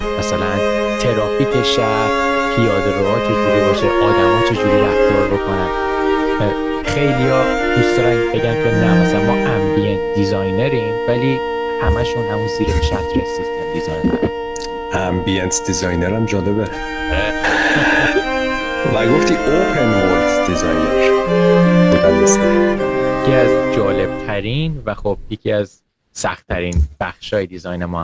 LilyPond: <<
  \new Staff \with { instrumentName = "violin" } { \time 4/4 \tempo 4 = 79 dis''2 f''2 | dis''4 cis''4 c''4 ais'4~ | ais'4 f''2 g''4~ | g''4 f''2.~ |
f''1~ | f''2 g''2~ | g''4 f''2 dis''4 | d''2 c''2 | }
  \new Staff \with { instrumentName = "violin" } { \time 4/4 c''2 cis''2 | c''4 ais'4 gis'4 g'4~ | g'4 ais'2.~ | ais'1~ |
ais'1~ | ais'1 | c''2 d''4. c''8~ | c''4 b'4 g'2 | }
  \new Staff \with { instrumentName = "viola" } { \time 4/4 gis'1~ | gis'8 g'8 f'4 dis'2~ | dis'4 d'8 dis'8 f'4 dis'4~ | dis'4 d'2.~ |
d'1~ | d'2 dis'2~ | dis'4 f'8 dis'8 d'4 dis'8 g'8 | gis'8 d'8 g'8 f'8 dis'2 | }
  \new Staff \with { instrumentName = "cello" } { \time 4/4 gis2 cis'2 | gis4 ais4 c'8 cis'8 dis'4~ | dis'4 ais8 c'8 d'8 ais8 dis8 f8 | g8 dis8 ais2.~ |
ais1~ | ais2 dis'4 d'4 | c'8 ais8 gis8 a8 b4 c'4 | f4 g4 c2 | }
>>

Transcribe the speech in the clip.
مثلا ترافیک شهر پیاده روها چجوری باشه آدما چجوری رفتار بکنن. خیلیا دوست دارن بگن که نه مثلا ما ambient designer یم ولی همشون همون زیر چتر system design قرار ambient designer هم جالبه. و گفتی open world designer بودن یه سری. designer یکی از جالب ترین و خب یکی از سخت ترین بخش های design ما